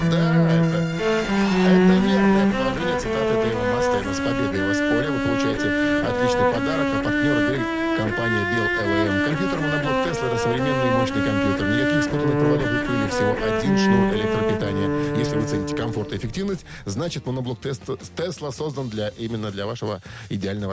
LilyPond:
\new Staff \with { instrumentName = "cello" } { \time 4/4 \tempo 4 = 119 e2 a8 g8 fis4 | g4 c'8 b8 a4 b4 | cis'4 d'4 cis'4 d'4 | b4 cis'4 d'4 e'4 |
f'4. e'8 d'8 cis'8 d'8 c'8 | ais4 c'4 cis'4 d'4 | d4 d'8 cis'8 b8 a8 g4 | a4 d2. | }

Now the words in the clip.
Да, это... Это верное продолжение цитаты Дэйва Мастейна. С победой вас, Оля. Вы получаете отличный подарок. А партнер игры компания Bell LM. Компьютер моноблок Tesla это современный и мощный компьютер. Никаких спутанных проводов и пыли. Всего один шнур электропитания. Если вы цените комфорт и эффективность, значит моноблок Tesla создан для, именно для вашего идеального